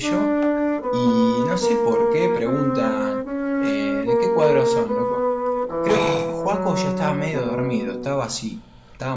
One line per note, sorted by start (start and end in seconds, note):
0.00 0.81 D4
0.81 1.60 B3
1.60 2.41 A#3
2.44 3.24 C4
3.24 4.05 C#4
4.05 4.86 A#3
4.86 5.67 B3
5.68 6.49 E3
6.49 7.29 F#3
7.29 8.10 B2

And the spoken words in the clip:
yo. Y no sé por qué preguntan, eh, ¿de qué cuadro son, loco? Creo que Juaco ya estaba medio dormido, estaba así, estaba